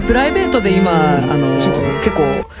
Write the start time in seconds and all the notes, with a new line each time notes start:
0.00 A3 C4 F4 F5
0.60 F3 F4 A4
1.19 A#3 A#4 D5
1.81 A3 G4 E5
2.12 G3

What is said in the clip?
プライベートで今、あのー結構